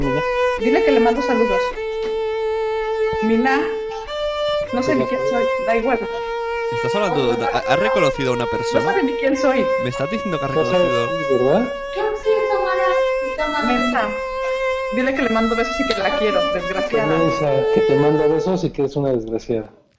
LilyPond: \new Staff \with { instrumentName = "violin" } { \time 4/4 \tempo 4 = 103 b'4 a'4 b'4 a'4~ | a'2. d''4 | c''2 ais'2~ | ais'4 c''4 ais'2 |
c''4 cis''2.~ | cis''4 c''2 e''4 | c''2 e''4. d''8~ | d''8 cis''16 d''16 cis''4 a'2 | }